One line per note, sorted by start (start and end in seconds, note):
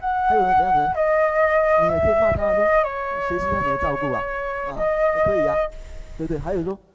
0.00 0.94 F#5
0.94 1.89 D#5
1.89 2.36 E5
2.38 2.84 D#5
2.84 4.74 C#5
4.75 5.71 D#5